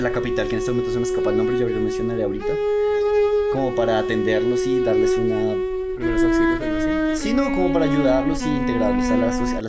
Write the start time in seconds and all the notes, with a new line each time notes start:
0.00 F#4
2.40 G#4
3.57 F#4
6.01 E4
6.60 D#4
7.20 C#4
8.39 B3